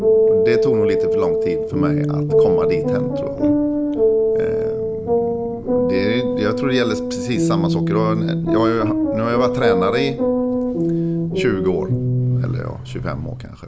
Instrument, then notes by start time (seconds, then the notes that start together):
tuba
0.00 A3
1.72 D3
2.29 A3
2.83 B3
3.09 C#4
3.39 D4
3.95 A3
5.06 A#3
5.67 B3
7.33 E3
8.46 E4
8.79 D#4
9.03 C#4
9.33 B3
9.60 A#3
10.18 B3
10.74 E3
11.32 F#3
11.88 B2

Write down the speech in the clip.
Och det tog nog lite för lång tid för mig att komma dit hen tror jag. Ehm, Det, jag tror det gäller precis samma saker. Jag, har ju- nu har jag varit tränare i 20 år. Eller ja, 25 år kanske.